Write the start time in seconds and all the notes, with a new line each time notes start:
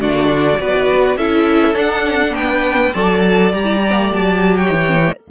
0.00 D3 D4 F#4 D5
0.58 B3 F#4 B4
1.16 C#4 E4 A4 E5
1.74 D4 F#5
2.34 B3 B4 G5
2.93 F#3 A4 D5 A5
3.52 G3 G4 A#5
4.12 F#3 A5
4.56 C#5 G5
4.70 E3